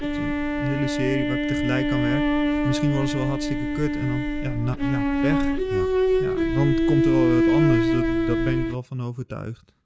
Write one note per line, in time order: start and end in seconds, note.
0.00 4.78 D4
4.78 5.57 C#4
5.57 6.36 F#4
6.36 8.75 E4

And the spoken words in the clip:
Het is een hele serie waar ik tegelijk aan werk. Misschien worden ze wel hartstikke kut en dan, ja, na, ja pech. Ja. Ja, dan komt er wel wat anders. Dat, daar ben ik wel van overtuigd.